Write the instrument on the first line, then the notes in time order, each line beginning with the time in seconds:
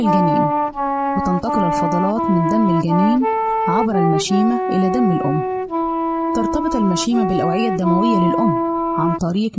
saxophone
0.00 D4
0.70 C#4
1.42 D4
2.13 E4
2.84 D4
3.20 A4
3.88 G4
4.25 F#4
5.66 E4
7.08 F#4
7.78 E4